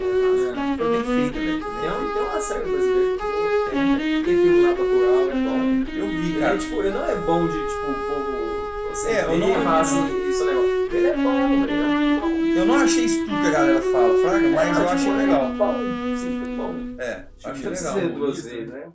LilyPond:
\new Staff \with { instrumentName = "viola" } { \time 4/4 \tempo 4 = 113 fis'4 cis'8 ais8 b8 dis'8 gis'4~ | gis'4 fis'4 gis'4 cis'8 dis'8 | f'4 fis'4 c'4 dis'4~ | dis'4 gis'2.~ |
gis'2 cis'4 fis'4~ | fis'8 f'8 cis'4 d'4 e'4~ | e'4 d'8 e'8 fis'4 e'8 d'8 | cis'4 b2. | }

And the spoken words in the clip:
É, massa. É. Foi bem feita, velho. Foi bem Tem, um, feita. tem uma série brasileira que é boa. Tem, velho. Porque filme lá pra curar é bom. Eu vi, Ele cara. é tipo, ele não é bom de tipo, o povo. Você É, eu não falar assim, isso é um negócio. Ele é bom, velho. É um filme bom. Eu não achei isso tudo que a galera fala, Fraga, mas É, eu tipo, achei ele legal. É bom. Sim, foi bom. É, Não achei precisa legal. Ver duas vezes, né?